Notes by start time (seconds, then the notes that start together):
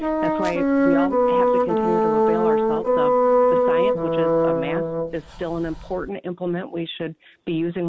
0.00 D#4
0.54 C#4
1.09 B3
1.67 A3
2.84 B3
3.94 E3